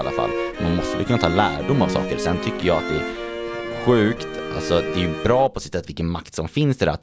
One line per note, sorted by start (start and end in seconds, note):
0.00 0.53 A#3
0.00 0.52 F4
0.00 0.52 A#4
0.00 0.53 C#5
0.52 1.02 C4
0.52 1.04 D#4
0.52 0.78 G#4
0.52 1.05 D#5
0.78 1.04 F#4
1.02 1.54 C#4
1.02 2.08 C#4
1.02 1.60 F4
1.02 1.57 F5
1.59 2.08 F#3
1.59 2.10 A#4
1.59 2.62 D#5
2.08 2.60 G#3
2.08 3.12 C4
2.08 2.36 G#4
2.37 2.63 F#4
2.62 3.15 A3
2.62 4.17 F4
2.62 3.14 F5
3.14 3.64 A#3
3.14 5.47 A#3
3.14 4.16 D5
3.64 4.16 A#2
4.16 5.47 D#3
4.16 5.47 G4
4.16 5.46 D#5